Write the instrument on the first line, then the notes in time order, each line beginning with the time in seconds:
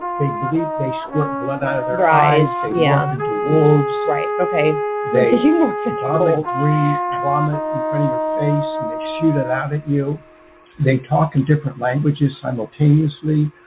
trombone
0.00 F4
0.54 D#4
1.09 C#4
1.64 D#4
2.16 F4
2.70 F#4
3.19 G#4
6.44 F4
7.50 D#4